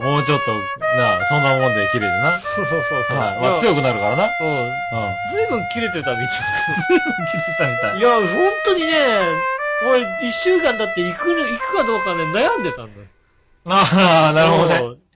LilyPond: \new Staff \with { instrumentName = "trumpet" } { \time 4/4 \tempo 4 = 150 cis''2 dis''4 f''4 | dis''4 f''4 d''2 | f''1~ | f''2. fis''4 |
gis''4 fis''4 e''2 | dis''2 e''4 c''4 | d''4 e''2. | d''4 c''2 b'4 | }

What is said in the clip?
もうちょっと、な、そんなもんで切れてな。はい。そうそうそうそう。まあ強くなるからな。うん。うん。ずいぶん切れてたみた随分切れたみたい。いい。や、ほんとにね、俺、一週間だって行く、行くかどうかね、悩んでたんだ。ああ、なるほど。